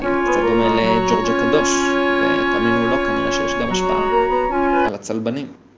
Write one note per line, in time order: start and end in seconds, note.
0.00 0.22 C#4
0.00 0.82 F4
0.00 4.69 C#5
0.00 0.43 G#5
0.25 0.41 B3
0.41 0.61 A#3
0.41 1.23 A#5
0.61 0.81 G#3
0.81 1.22 F#3
0.81 1.20 F#4
1.20 3.67 C#4
1.20 3.64 F4
1.20 3.68 G#5
3.67 3.89 F#3
3.67 4.49 F#4
3.67 4.51 A#5
3.92 4.09 G#3
4.09 4.28 A#3
4.28 4.48 B3
4.48 4.89 C#4
4.48 4.89 F4
4.48 4.89 G#5
4.72 4.89 B4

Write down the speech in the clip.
קצת דומה לג'ורג' הקדוש, ותאמינו לא, כנראה שיש גם השפעה על הצלבנים